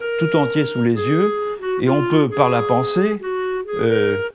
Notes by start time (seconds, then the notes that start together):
0.00 A#4
0.93 G#4
1.59 F#4
1.83 F4
2.28 G#4
3.19 F#4
3.65 G#4
3.87 A#4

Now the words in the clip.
tout entier sous les yeux et on peut, par la pensée, euh,